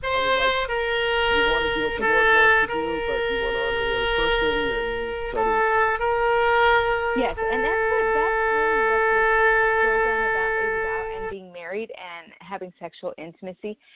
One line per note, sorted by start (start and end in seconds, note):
0.02 0.68 C5
0.68 2.00 A#4
2.00 2.67 A4
2.68 5.35 A#4
5.35 5.98 A4
5.98 7.32 A#4
7.37 11.33 A4